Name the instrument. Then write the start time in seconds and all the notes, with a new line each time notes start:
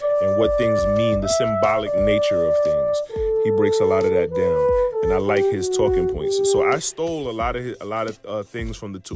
horn
0.00 D5
1.22 E5
1.85 D5
3.10 A4
4.30 B4
4.92 A4
5.24 G4
5.55 F#4
6.19 G4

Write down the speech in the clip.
And what things mean, the symbolic nature of things he breaks a lot of that down, and I like his talking points. So I stole a lot of his, a lot of uh, things from the two